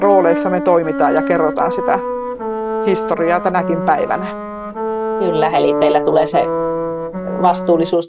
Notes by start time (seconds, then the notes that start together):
0.00 D4
0.81 C#4
1.56 B3
2.39 A3
3.13 G#3
3.53 F#3
3.94 G#3
4.74 A3
5.50 D3
6.31 E3
7.12 F#3